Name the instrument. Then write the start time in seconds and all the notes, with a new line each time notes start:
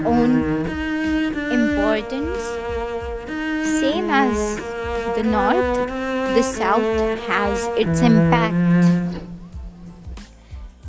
cello
0.00 D#3
0.67 D#4
1.33 D4
1.97 A#3
3.27 D#4
3.92 G#3
4.59 A#3
5.24 B3
5.88 C4
6.54 A3
7.17 A#3
7.84 E3
8.48 F3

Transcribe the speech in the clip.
own importance same as the north, the south has its impact.